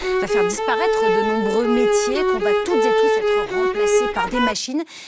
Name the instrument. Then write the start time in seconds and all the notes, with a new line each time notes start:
violin
0.01 F#4
0.27 G#4
0.56 A4
1.62 G#4
2.14 F#4
2.39 G#4
2.69 A4
3.20 G#4
3.50 F#4
3.74 G#4
4.14 A#4
4.33 B4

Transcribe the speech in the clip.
va faire disparaître de nombreux métiers, qu'on va toutes et tous être remplacés par des machines.